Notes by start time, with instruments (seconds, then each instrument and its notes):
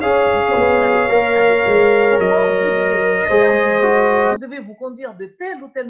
0.00 tuba C#4, trombone G#4, horn C#5, trumpet F5
0.56 tuba B3
1.09 tuba A#3, trombone A#4
1.66 tuba G#3
2.18 tuba F#3, trumpet D#5
3.28 tuba G#3, trombone G#4, horn C5
3.82 trombone F#4